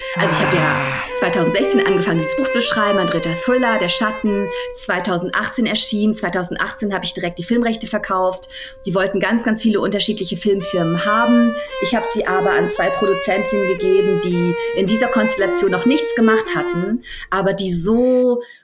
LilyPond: \new Staff \with { instrumentName = "violin" } { \time 4/4 \tempo 4 = 113 c''2 b'4 g'4 | c''4 d''4 c''2 | b'4 c''2.~ | c''1~ |
c''1 | d''2 c''8 ais'8 gis'4 | cis''4 c''4 gis'4 ais'4 | c''4 f'8 ais'4 a'8 f'4 | }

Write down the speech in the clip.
Also ich habe ja 2016 ah. angefangen, dieses Buch zu schreiben, ein dritter Thriller, Der Schatten, 2018 erschienen. 2018 habe ich direkt die Filmrechte verkauft. Die wollten ganz, ganz viele unterschiedliche Filmfirmen haben. Ich habe sie aber an zwei Produzentinnen gegeben, die in dieser Konstellation noch nichts gemacht hatten, aber die so